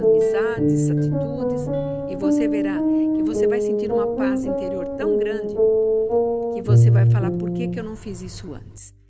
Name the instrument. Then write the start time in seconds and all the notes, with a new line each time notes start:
tuba
0.00 A3
0.57 D3
1.11 C#4
1.38 B3
1.66 C#4
2.21 D4
2.75 D#4
3.33 G#3
3.89 A#3
4.16 C4
4.45 C#4
4.99 G#3
5.55 A3
6.09 A#3
6.67 A#2
7.20 F3